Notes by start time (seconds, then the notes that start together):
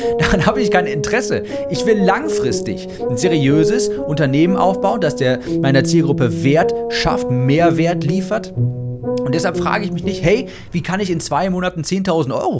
0.00 A#3
0.49 G#3
1.50 C#4
1.73 B3
1.98 A#3
2.22 G#3
2.48 F#3
3.00 B3
3.21 A#3
3.49 G#3
3.96 C#4
4.45 B3
5.45 E3
6.59 A#3
7.08 B3
7.58 E3
8.06 F#3
8.56 B2
9.03 B3
9.53 F3
10.03 F#3